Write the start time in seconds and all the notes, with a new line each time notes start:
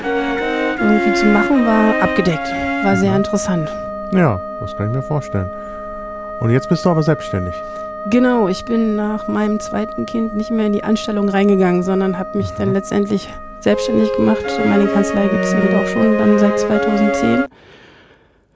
0.00 A#3 C#4 A#4 F#5
0.39 C4 D#4
0.77 C#4 F4 G#4 F5
1.52 C4 D#4 D#5
2.29 C#4 F5
3.04 G#3 C4 D#5
13.67 G#4 C5
14.42 C#4 C#5 F5
14.84 D#5
15.20 F#3 A#4
15.95 G#3 G#4 C5
16.69 C#4 C#5 F5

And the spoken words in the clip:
irgendwie zu machen war, abgedeckt. War sehr mhm. interessant. Ja, das kann ich mir vorstellen. Und jetzt bist du aber selbstständig. Genau, ich bin nach meinem zweiten Kind nicht mehr in die Anstellung reingegangen, sondern habe mich mhm. dann letztendlich selbstständig gemacht. Meine Kanzlei gibt es eben auch schon dann seit 2010.